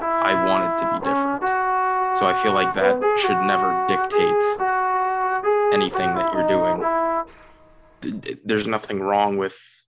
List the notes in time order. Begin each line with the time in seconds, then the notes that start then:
0.00 E4
1.03 C#4
1.41 F#4
2.79 B3
3.01 G#4
3.23 F#4
4.11 G#4
4.58 F#4
5.43 G#4
5.93 F#4
6.15 E4
6.34 D#4
6.81 E4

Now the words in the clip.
I wanted to be different. So I feel like that should never dictate anything that you're doing. Th- th- There's nothing wrong with